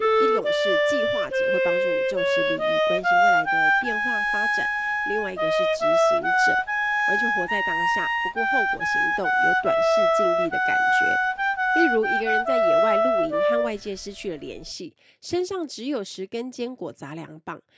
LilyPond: \new Staff \with { instrumentName = "clarinet" } { \time 4/4 \tempo 4 = 140 a'4 d''2 c''4~ | c''4 cis''4 dis''4 f''4 | g''4 gis''2.~ | gis''8 dis''4 e''4 fis''4 gis''8~ |
gis''4. ais''2 g''8~ | g''8 gis''4 fis''4 e''4.~ | e''8 fis''2 g''8 fis''4 | g''8 fis''8 e''2 d''4 | }